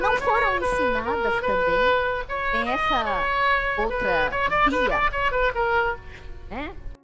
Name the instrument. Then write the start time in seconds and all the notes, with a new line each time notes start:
oboe
0.00 B4
0.20 C#5
0.60 B4
1.04 A#4
1.42 B4
2.28 C#5
2.65 D#5
3.05 C#5
3.89 B4
4.31 C#5
4.50 D5
4.71 B4
4.90 D5
5.12 C#5
5.31 B4
5.54 A#4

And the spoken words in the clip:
não foram ensinadas também, tem essa outra via, né?